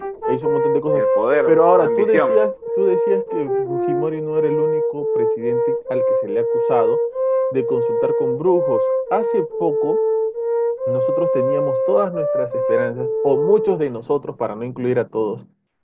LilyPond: \new Staff \with { instrumentName = "horn" } { \time 4/4 \tempo 4 = 139 g'8 a'8 ais'4 c''4 ais'4~ | ais'4 c''4 ais'4. a'8 | g'8 f'4 ais'2 a'8~ | a'8 ais'4 c''4 ais'4.~ |
ais'8 c''4 ais'2 c''8~ | c''4 ais'4 a'2 | ais'4 c''2. | d''4 c''4 a'2 | }